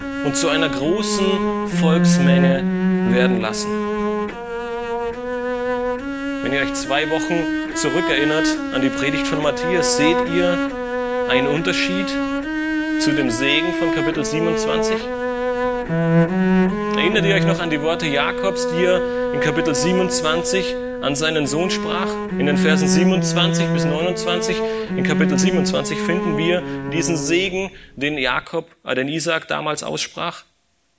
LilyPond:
\new Staff \with { instrumentName = "cello" } { \time 4/4 \tempo 4 = 70 cis'4 gis4 f4 fis4 | gis4 ais4 b4 cis'4 | dis'4 e'8 dis'8 cis'4 b4 | cis'8 b4 cis'4 dis'4 e'8~ |
e'8 a4 b4 e8 fis8 gis8 | e8 b2.~ b8~ | b4 gis4 fis4 e4 | a4 fis4 gis4 cis4 | }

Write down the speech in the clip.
und zu einer großen Volksmenge werden lassen. Wenn ihr euch zwei Wochen zurückerinnert an die Predigt von Matthias, seht ihr einen Unterschied zu dem Segen von Kapitel 27? Erinnert ihr euch noch an die Worte Jakobs, die er in Kapitel 27 an seinen Sohn sprach? In den Versen 27 bis 29, in Kapitel 27 finden wir diesen Segen, den Jakob, äh, den Isaac damals aussprach.